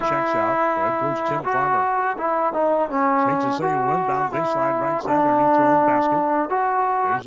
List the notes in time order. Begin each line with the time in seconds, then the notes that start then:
0.00 E4
1.44 F#4
2.17 E4
2.53 D#4
2.89 C#4
3.61 F#4
4.31 E4
5.07 D4
6.49 F#4